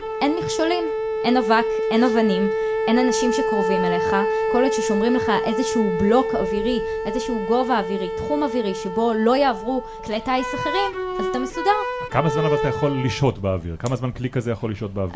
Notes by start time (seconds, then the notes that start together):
0.00 A4
10.36 B4
10.92 F#4
11.53 B4
12.09 A4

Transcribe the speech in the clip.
אין מכשולים, אין אבק, אין אבנים, אין אנשים שקרובים אליך, כל עוד ששומרים לך איזשהו בלוק אווירי, איזשהו גובה אווירי, תחום אווירי שבו לא יעברו כלי טיס אחרים, אז אתה מסודר. כמה זמן אבל אתה יכול לשהות באוויר? כמה זמן כלי כזה יכול לשהות באוויר?